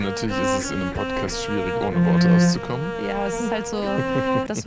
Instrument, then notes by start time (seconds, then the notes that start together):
cello
0.00 A#3
0.29 C4
0.63 C#4
0.96 C4
1.28 A#3
1.92 F3
2.54 A#3
3.85 C4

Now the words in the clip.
natürlich ist es in einem Podcast schwierig, ohne Worte auszukommen. Ja, es ist halt so, das,